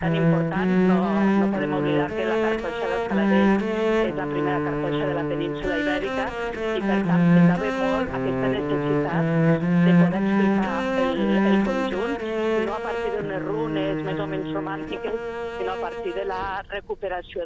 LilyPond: \new Staff \with { instrumentName = "cello" } { \time 4/4 \tempo 4 = 117 e4 fis4 g4 d4 | a4 ais4 g4 a4 | d2. d'8. c'16~ | c'16 ais8 a8 g8 f4 c'4 c16~ |
c8. d4 e4 f4 g16~ | g8. c'4 g4 c'8 ais8 a16~ | a8. ais4 dis2~ dis16~ | dis4 ais2. | }